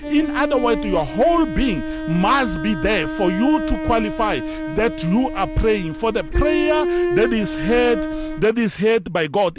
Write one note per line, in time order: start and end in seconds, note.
0.00 1.04 D4
1.04 6.31 D#4
6.33 7.35 F4
7.35 8.40 D#4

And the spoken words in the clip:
In other words, your whole being must be there for you to qualify that you are praying for the prayer that is heard that is heard by God.